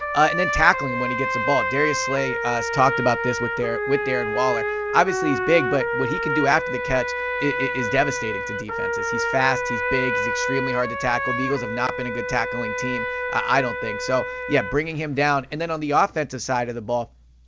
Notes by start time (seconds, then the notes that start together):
0.00 D5
0.72 C5
2.16 A#4
3.62 G#4
5.06 F#4
5.78 A#4
6.48 B4
8.68 A#4
9.38 B4
10.81 C#5
11.54 B4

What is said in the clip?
Uh, and then tackling when he gets the ball. Darius Slay uh, has talked about this with, Dar- with Darren Waller. Obviously, he's big, but what he can do after the catch is, is devastating to defenses. He's fast, he's big, he's extremely hard to tackle. The Eagles have not been a good tackling team, uh, I don't think. So, yeah, bringing him down. And then on the offensive side of the ball,